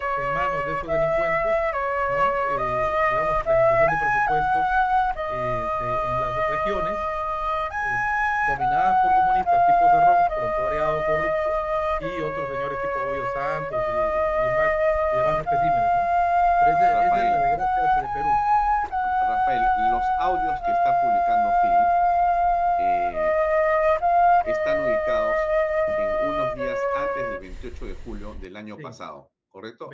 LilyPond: \new Staff \with { instrumentName = "flute" } { \time 4/4 \tempo 4 = 70 cis''4 e''4 cis''4 dis''4 | e''8 gis''8 fis''4 dis''2~ | dis''4 gis''4 fis''4 f''4 | dis''2 cis''2 |
dis''2 f''2~ | f''8 fis''8 gis''4 fis''2 | f''2. dis''4 | f''8 dis''2~ dis''8 cis''4 | }